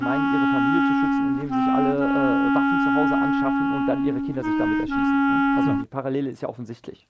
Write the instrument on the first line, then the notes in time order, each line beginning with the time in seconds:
clarinet
0.00 C#4
1.47 C4
1.96 C#4
4.39 D#4
4.86 C#4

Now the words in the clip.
meinen, ihre Familie zu schützen, indem sie sich alle äh, Waffen zu Hause anschaffen und dann ihre Kinder sich damit erschießen. Ne? Also genau. die Parallele ist ja offensichtlich.